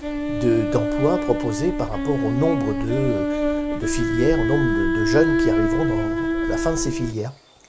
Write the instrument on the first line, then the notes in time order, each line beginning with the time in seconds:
viola
0.00 D4
1.93 C#4
2.88 D4
3.81 E4